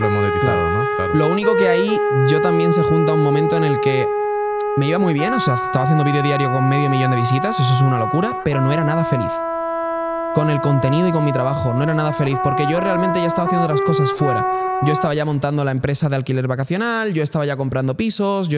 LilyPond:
\new Staff \with { instrumentName = "trombone" } { \time 4/4 \tempo 4 = 127 gis'2. ais'4 | gis'1~ | gis'2. fis'4~ | fis'1~ |
fis'2 e'2~ | e'1~ | e'2 fis'4 e'4~ | e'8 fis'8 g'4 fis'2 | }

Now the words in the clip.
lo he monetizado, Claro. ¿no? Claro. Lo único que ahí yo también se junta un momento en el que me iba muy bien, o sea, estaba haciendo vídeo diario con medio millón de visitas, eso es una locura, pero no era nada feliz. Con el contenido y con mi trabajo, no era nada feliz, porque yo realmente ya estaba haciendo las cosas fuera. Yo estaba ya montando la empresa de alquiler vacacional, yo estaba ya comprando pisos, yo